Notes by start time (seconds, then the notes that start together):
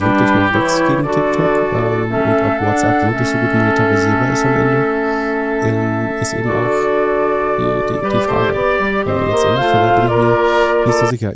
0.00 G3 D4 G4 B4
0.49 E3 E4 C#5
1.02 D3 F#4 A4 D5
2.08 A3 C#4 E5
2.58 D4 F#5
3.10 A3 C#4 E5
6.44 D3 F#4 D5
7.99 G3 G4 B4
8.26 A3 C5
8.52 B3 D5
8.78 G3
9.04 C4 C5 D#5
9.31 A#3
9.56 A3 F4 F5
10.07 A#3 A#4 D5
10.87 A4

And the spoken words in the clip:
wirklich noch wächst gegen TikTok ähm, und ob WhatsApp wirklich so gut monetarisierbar ist am Ende, ähm, ist eben auch die, die, die Frage äh, letztendlich. Von daher bin ich mir nicht so sicher.